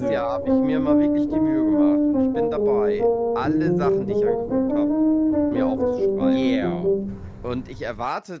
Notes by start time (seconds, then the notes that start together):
0.00 C#4
0.45 C4
0.85 D4
1.31 D#4
1.71 D4
2.13 C4
2.34 A#3
2.55 G#3
2.99 A#3
3.44 D#3
3.64 F3
3.82 G3
4.09 G#3
4.26 A#3
4.50 C4
4.69 D4
4.89 D#4
5.32 D4
5.55 C4
5.79 B3
5.98 G3
6.19 C4
6.62 F3
6.82 G3